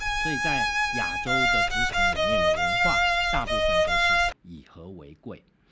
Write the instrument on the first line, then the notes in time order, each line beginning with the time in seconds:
violin
0.00 G#5
1.26 F5
1.70 F#5
1.93 F5
2.15 D#5
2.56 F5
3.47 D#5
3.87 F5